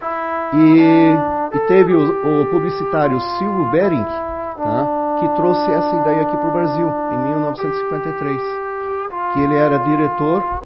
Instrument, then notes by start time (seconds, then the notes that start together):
trombone
0.01 E4
0.77 D4
1.51 A4
1.90 G4
3.01 F4
3.81 E4
4.56 D4
7.57 G4
9.10 F4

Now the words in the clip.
E, e, teve o, o, publicitário Silvio Bering, tá? Que trouxe essa ideia aqui para o Brasil, em 1953. Que ele era diretor,